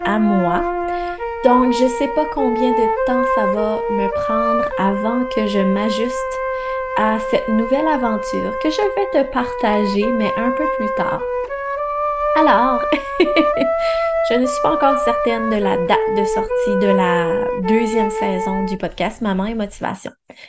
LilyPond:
\new Staff \with { instrumentName = "flute" } { \time 4/4 \tempo 4 = 102 f'2 ais'2 | a'4 c''4 ais'4 d''4 | c''1~ | c''1 |
b'4 c''2 b'8 cis''8 | d''2 cis''8 d''8 e''4~ | e''8 d''4. cis''8 b'8 a'4 | b'2 a'2 | }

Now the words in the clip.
à moi. Donc, je ne sais pas combien de temps ça va me prendre avant que je m'ajuste à cette nouvelle aventure que je vais te partager, mais un peu plus tard. Alors, je ne suis pas encore certaine de la date de sortie de la deuxième saison du podcast Maman et Motivation.